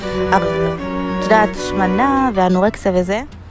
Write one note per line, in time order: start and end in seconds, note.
0.00 0.39 F#3
0.00 0.38 F#4
0.00 0.78 B4
0.00 0.77 D5
0.39 0.77 E3
0.39 0.77 G4
0.77 1.54 F#3
0.77 1.15 C#4
0.77 1.56 A#4
0.77 1.55 C#5
1.18 1.33 D4
1.33 1.52 E4
1.54 2.31 B2
1.54 2.31 D4
1.54 2.33 F#4
1.54 2.32 B4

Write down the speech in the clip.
את יודעת, השמנה והאנורקסיה וזה.